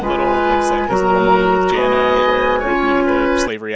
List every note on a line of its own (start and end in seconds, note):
0.00 0.87 G#3
0.00 0.89 F4
0.00 0.88 B4
0.00 0.90 G#5
0.88 1.73 F#3
0.88 2.63 F#4
0.88 1.73 A#4
0.88 1.76 A#5
1.73 2.60 B3
1.73 2.59 D#5
1.73 3.48 G#5
2.59 3.48 C#4
2.59 3.48 F4
2.59 3.03 C#5
3.06 3.48 B4